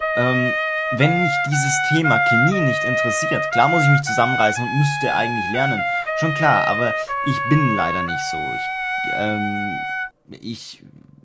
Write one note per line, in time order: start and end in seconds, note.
0.00 0.99 D#5
0.99 1.50 F5
1.51 2.01 F#5
2.03 2.51 F5
2.51 3.51 D#5
3.51 4.01 F5
4.05 4.55 F#5
4.55 5.54 G#5
5.54 5.78 F#5
5.78 6.03 F5
6.05 7.06 D#5
7.07 8.07 C#5
8.07 10.09 F#5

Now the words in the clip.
Ähm, wenn mich dieses Thema Chemie nicht interessiert, klar muss ich mich zusammenreißen und müsste eigentlich lernen. Schon klar, aber ich bin leider nicht so. Ich, ähm, ich